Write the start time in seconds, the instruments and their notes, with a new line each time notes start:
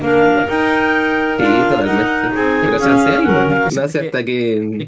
0.00 double bass A#3, clarinet D4 A#4 F5
0.46 clarinet D#4 G5, double bass D#4
1.38 double bass D4, clarinet F4 F5
1.84 double bass D#4, clarinet D#4 F#5
2.33 double bass C4, clarinet G#4 G#5
2.77 clarinet C#4 F5, double bass C#4
3.23 double bass F#3, clarinet A#4 F#5
3.48 clarinet F5